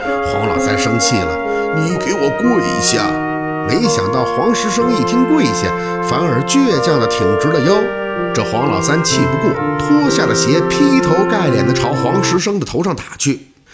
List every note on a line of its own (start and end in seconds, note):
0.00 1.93 C#4
0.00 0.51 C#4
0.00 0.98 G#4
0.00 1.89 F5
0.53 0.99 C4
0.98 1.42 A#3
0.98 4.78 A#4
1.42 1.89 G#3
1.89 2.40 F#3
1.89 3.79 D#5
1.98 2.43 D#4
2.42 2.90 F3
2.42 2.87 F4
2.87 3.82 D#3
2.87 3.82 F#4
3.82 4.77 A#3
3.82 7.63 F4
3.82 4.78 C#5
4.78 6.70 F3
4.78 6.69 A4
4.78 6.69 C5
6.69 7.17 A#3
6.69 9.08 A#4
6.69 8.60 D5
7.17 7.65 A3
7.65 8.14 G3
7.65 9.08 G4
8.15 8.61 F3
8.60 9.08 E3
8.60 9.53 C5
9.08 9.57 C3
9.08 9.55 E4
9.08 10.03 A4
9.53 10.04 D3
9.53 10.03 F4
9.53 10.48 A#4
10.04 10.51 E3
10.04 12.38 C4
10.04 10.96 G4
10.51 11.46 F3
10.51 11.47 A4
10.96 11.91 F4
11.46 12.38 C3
11.46 11.92 G4
11.92 12.38 E4
11.92 12.38 A4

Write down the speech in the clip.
黄老三生气了：“你给我跪下！”没想到黄石生一听跪下，反而倔强地挺直了腰。这黄老三气不过，脱下了鞋，劈头盖脸地朝黄石生的头上打去。